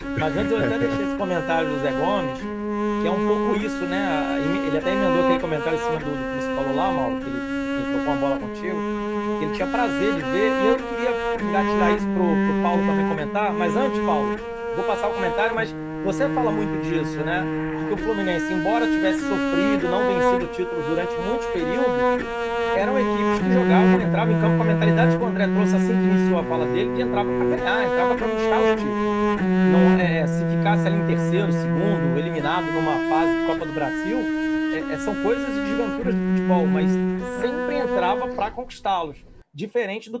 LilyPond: \new Staff \with { instrumentName = "cello" } { \time 4/4 \tempo 4 = 50 cis'4 c'4 gis4 cis'4 | c'8 ais8 c'4 cis'4 gis4 | cis'8 c'8 ais8 gis8 g4 gis4 | ais4 dis2 dis'4 |
cis'8 b8 ais4 b8 ais8 gis8 fis8 | e4 fis4 b,4 b8 a8 | gis8 fis8 e2 e'4 | dis'4 cis'4 fis4 b4 | }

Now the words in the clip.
Mas antes eu até deixei esse comentário do Zé Gomes, que é um pouco isso, né? Ele até emendou aquele comentário em cima do, do que você falou lá, Mauro, que ele, enfim, trocou uma bola contigo, que ele tinha prazer de ver, e eu queria engatilhar isso para o Paulo também comentar, mas antes, Paulo, vou passar o comentário, mas você fala muito disso, né? De que o Fluminense, embora tivesse sofrido, não vencido títulos durante muitos períodos, eram equipes que jogavam, entravam em campo com a mentalidade que o André trouxe assim que iniciou a fala dele, de entrava para ganhar, entrava para buscar os títulos. Não, é, é, se ficasse ali em terceiro, segundo, eliminado numa fase de Copa do Brasil, é, é são coisas e desventuras do futebol, mas sempre entrava para conquistá-los diferente do